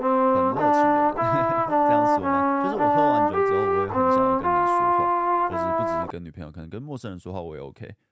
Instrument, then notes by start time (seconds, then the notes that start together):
trombone
0.00 C4
0.59 D4
1.17 E4
1.69 D4
2.21 C#4
2.77 D4
3.33 G4
3.93 C4
4.43 F4
5.51 E4